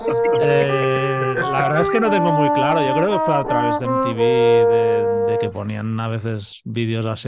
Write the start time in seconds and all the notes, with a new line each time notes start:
0.00 A#3
0.68 G4
1.41 F#4
1.74 G4
2.04 D4
3.10 D#4
3.47 D4
3.82 C4
4.15 A#3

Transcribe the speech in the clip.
Eh, la verdad es que no tengo muy claro. Yo creo que fue a través de MTV, de, que ponían a veces vídeos así